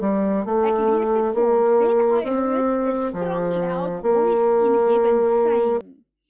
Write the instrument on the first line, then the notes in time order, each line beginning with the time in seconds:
bassoon
0.00 G3
0.45 A3
1.34 A#3
2.23 C4
3.13 F3
4.02 A#3